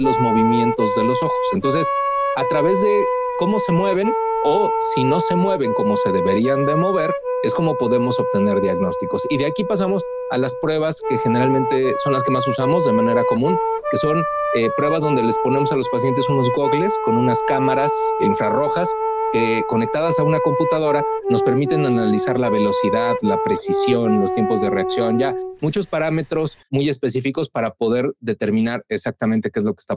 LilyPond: \new Staff \with { instrumentName = "saxophone" } { \time 4/4 \tempo 4 = 75 a'4 b'4 cis''4 b'4~ | b'4 a'2 b'4 | cis''4 b'2.~ | b'4.~ b'16 a'4 cis''4 b'16~ |
b'8. a'8 d''4 cis''8 a'4 b'16~ | b'8. a'2.~ a'16~ | a'4 b'4 a'8 g'8 fis'4 | b'4 a'8 g'8 fis'2 | }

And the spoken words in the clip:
los movimientos de los ojos. Entonces, a través de cómo se mueven o si no se mueven como se deberían de mover, es como podemos obtener diagnósticos. Y de aquí pasamos a las pruebas que generalmente son las que más usamos de manera común, que son eh, pruebas donde les ponemos a los pacientes unos gogles con unas cámaras infrarrojas que conectadas a una computadora nos permiten analizar la velocidad, la precisión, los tiempos de reacción, ya muchos parámetros muy específicos para poder determinar exactamente qué es lo que está